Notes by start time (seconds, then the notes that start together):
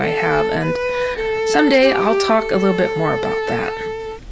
0.00 A4
0.61 B4
1.16 A4
1.81 G4
2.38 A4